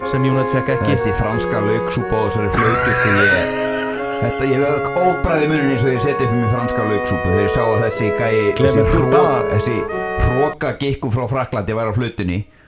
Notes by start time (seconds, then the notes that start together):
0.00 C#4 F4 G#4 C#5
0.34 C4
0.66 A#3 A#4
0.98 F#4
1.30 F3 G#4 B4
1.98 F#3 F#4 A#4
2.61 B2 B4 D#5
3.29 C4 D#4 G#4
3.95 C#4 F5
4.62 C#3
5.26 F#3 A#4 F#5
5.93 F#4 C#5
6.55 B3 B4 D#5
7.27 A3
7.90 G#3 E4 E5
8.55 A3 A4 C#5
9.24 G#3
9.87 F#3 F#4 D#5